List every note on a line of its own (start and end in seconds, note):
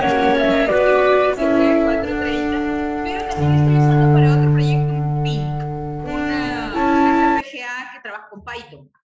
0.00 0.68 A#3
0.00 0.68 C#4
0.00 0.67 C#5
0.00 0.35 F#5
0.37 0.66 E5
0.66 1.35 B3
0.66 1.36 F#4
0.66 1.36 B4
0.66 1.34 D5
1.35 2.02 C#4
1.35 2.04 E4
1.35 7.40 A4
1.35 2.02 E5
2.02 3.37 D4
2.02 6.73 D4
2.02 6.74 F#5
3.37 6.05 D3
6.05 6.73 D4
6.73 7.40 C#4
6.73 7.40 E4
6.73 7.40 A5